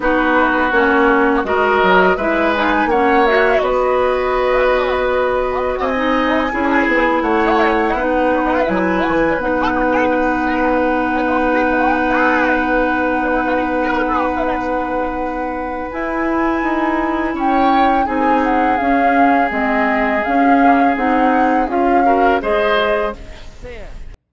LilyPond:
<<
  \new Staff \with { instrumentName = "flute" } { \time 4/4 \tempo 4 = 83 b'4 cis''4 dis''4 e''8 gis''8 | fis''8 e''8 dis''2. | gis''2 fis''2 | gis''4 fis''2.~ |
fis''1~ | fis''2 gis''2 | g''4 gis''8 fis''8 f''4 dis''4 | f''4 fis''4 f''4 dis''4 | }
  \new Staff \with { instrumentName = "oboe" } { \time 4/4 fis'2 ais'4 b'4 | cis''4 b'2. | dis''4 gis'4 cis''4 b'4~ | b'1~ |
b'1~ | b'1 | cis''4 gis'2.~ | gis'2~ gis'8 ais'8 c''4 | }
  \new Staff \with { instrumentName = "clarinet" } { \time 4/4 dis'4 cis'4 fis'4 e'8 dis'8 | cis'8 fis'2.~ fis'8~ | fis'16 dis'8. e'2 dis'4 | e'4 dis'2.~ |
dis'1~ | dis'2 e'2~ | e'4 dis'4 cis'4 c'4 | cis'4 dis'4 f'8 fis'8 gis'4 | }
  \new Staff \with { instrumentName = "bassoon" } { \time 4/4 b4 ais4 gis8 fis8 gis4 | ais4 b2. | c'4 cis'8 b8 a4 b4 | fis8 e8 b2.~ |
b1~ | b2 e'4 dis'4 | cis'4 c'4 cis'4 gis4 | cis'4 c'4 cis'4 gis4 | }
>>